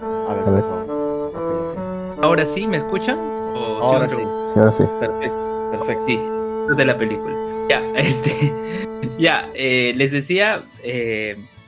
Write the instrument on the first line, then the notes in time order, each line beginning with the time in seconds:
bassoon
0.00 A3
0.85 D3
1.32 E3
1.74 F#3
2.15 D3
2.59 A3